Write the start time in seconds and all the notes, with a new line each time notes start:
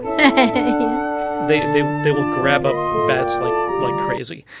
0.00 C#4 E4 A4 E5
0.50 D4 F#5
1.57 D3 A5
2.10 D4 F4 D5
2.39 C4
2.62 A#3 D#5 B5
2.75 C6
2.92 A3
3.15 A#3 D5 G5
3.41 A3 A5
3.67 G3 A#5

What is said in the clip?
yeah. They they they will grab up bats like like crazy.